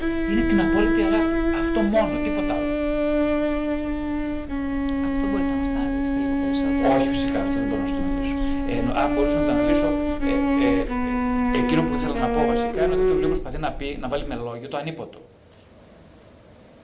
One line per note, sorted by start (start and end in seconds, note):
0.00 1.91 E4
1.92 4.47 D4
4.47 8.94 C#4
8.94 10.20 D4
10.20 10.84 C#4
10.88 12.14 B3
12.14 12.75 A#3
12.75 13.39 F#3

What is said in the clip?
είναι την απόλυτη αγάπη. Αυτό μόνο, τίποτα άλλο. Αυτό μπορείτε να μας το αναλύσετε λίγο περισσότερο. Όχι, φυσικά, αυτό δεν μπορώ να σου το αναλύσω. Ε, αν μπορούσα να το αναλύσω, ε, ε, ε, εκείνο που ήθελα να πω βασικά είναι ότι αυτό το βιβλίο προσπαθεί να πει, να βάλει με λόγιο το ανίποτο.